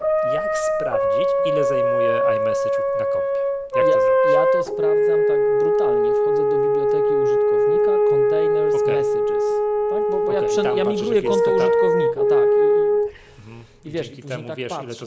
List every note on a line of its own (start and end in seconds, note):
0.00 0.91 D#5
0.91 3.72 C#5
3.72 4.65 C5
4.66 11.22 G#4
11.24 12.16 A#4
12.16 13.10 G#4